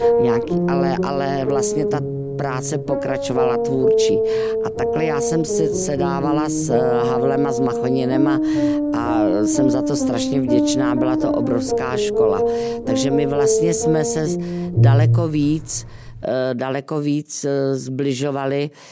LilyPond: \new Staff \with { instrumentName = "tuba" } { \time 4/4 \tempo 4 = 126 ais4 f4 fis4 gis4 | cis2 cis'4 ais4 | a2 ais4. gis8 | fis8 f8 dis4 ais2~ |
ais4 dis'4 d'4 dis'4 | d'4 c'4 d'4 dis'8 d'8 | c'8 ais8 gis8 a8 ais4 c'8 ais8 | a4 ais4 f4 ais,4 | }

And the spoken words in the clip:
nějaký, ale, ale vlastně ta práce pokračovala tvůrčí. A takhle já jsem se sedávala s eh, Havlem a s Machoninem a, a jsem za to strašně vděčná, byla to obrovská škola. Takže my vlastně jsme se daleko víc daleko víc eh, zbližovali